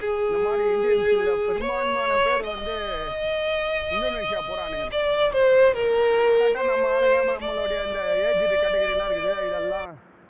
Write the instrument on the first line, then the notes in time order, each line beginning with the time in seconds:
violin
0.00 G#4
1.60 C#5
2.43 D#5
4.91 D5
5.33 C5
5.74 A#4
6.56 C5
7.40 D5